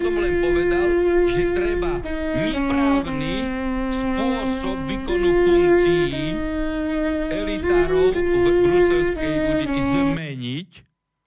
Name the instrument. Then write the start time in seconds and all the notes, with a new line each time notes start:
viola
0.00 F4
2.03 D#4
2.53 C#4
3.05 C4
5.08 F4
6.11 D#4
7.63 F4
7.85 F#4
8.14 F4
9.15 D#4
9.65 C#4